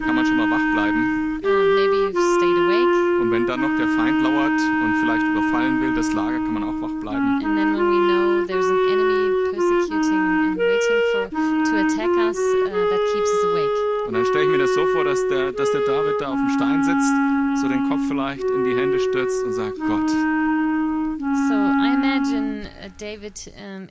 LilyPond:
\new Staff \with { instrumentName = "clarinet" } { \time 4/4 \tempo 4 = 85 dis'2 g'4 f'4~ | f'4 dis'2.~ | dis'2 cis'8 dis'8 f'4 | fis'4. f'8 dis'4 ais'4 |
dis'4 f'8 fis'8 gis'2 | fis'2 gis'4 cis'4~ | cis'2 fis'2 | dis'2 cis'2 | }